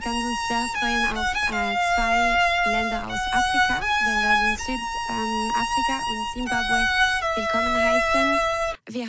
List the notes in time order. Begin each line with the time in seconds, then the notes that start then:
0.00 A#5
0.75 G#5
1.15 F#5
1.34 G#5
1.52 F5
3.09 F#5
3.81 G#5
4.58 A#5
6.46 F#5
7.21 E5